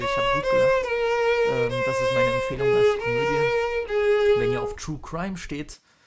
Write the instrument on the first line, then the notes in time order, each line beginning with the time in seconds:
violin
0.00 C#5
0.43 C5
0.83 A#4
1.69 C5
2.58 G#4
2.99 A#4
3.88 G#4